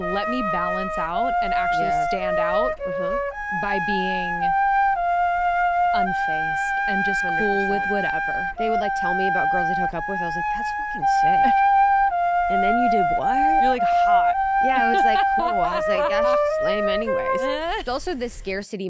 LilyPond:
\new Staff \with { instrumentName = "flute" } { \time 4/4 \tempo 4 = 109 dis''2 f''2 | dis''4 cis''4 gis''2 | g''4 f''2 g''4~ | g''2.~ g''8 f''8 |
g''2 gis''2 | g''2 f''2 | g''4 f''4 g''2 | f''8 dis''8 d''4 dis''4 c''4 | }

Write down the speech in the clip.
let me balance out and actually Yes. stand out Uh-huh. By being unfazed and just cool with whatever. They would like tell me about girls they'd hook up with. I was like, that's fucking sick. and then you did what? You're like hot. Yeah, I was like, cool. I was like, that's lame anyways. It's also the scarcity